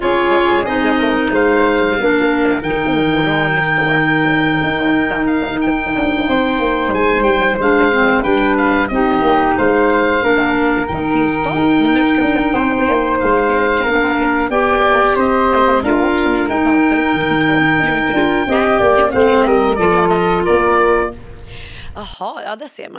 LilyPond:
<<
  \new Staff \with { instrumentName = "oboe" } { \time 4/4 \tempo 4 = 91 cis''4 dis''4 f''2 | g''1 | f''8 g''2 gis''8 g''8 f''8~ | f''8 g''8 f''8 dis''4 f''4.~ |
f''8 g''2.~ g''8 | f''2 g''4 dis''4 | f''4 g''2.~ | g''4 f''8 dis''8 d''8 dis''8 d''4 | }
  \new Staff \with { instrumentName = "flute" } { \time 4/4 gis'4. ais'8 c''4 ais'4~ | ais'1~ | ais'4. c''2~ c''8~ | c''8 b'4 g'4 c''4 ais'8~ |
ais'2. c''4~ | c''4 ais'4 d''4 c''4 | ais'1 | dis''8 d''8 c''8 ais'8 a'4 ais'4 | }
  \new Staff \with { instrumentName = "clarinet" } { \time 4/4 f'4 dis'2 d'4 | dis'1~ | dis'2.~ dis'8 d'8 | c'8 d'4 dis'2 d'8~ |
d'8 dis'2.~ dis'8~ | dis'4 d'4 g'2 | f'4 dis'2~ dis'8 f'8 | g'4 c'4 f'2 | }
  \new Staff \with { instrumentName = "tuba" } { \time 4/4 cis'4 c'4 gis4 ais4 | dis2. dis'4~ | dis'4 d'8 c'8 ais8 gis8 g8 gis8~ | gis8 g4 c'8 ais8 gis4 ais8~ |
ais8 dis4 dis'4 d'8 c'8 ais8 | gis4 ais4 b4 c'4 | d'4 dis'4 dis4 dis'8 d'8 | c'8 ais8 a8 g8 f4 ais4 | }
>>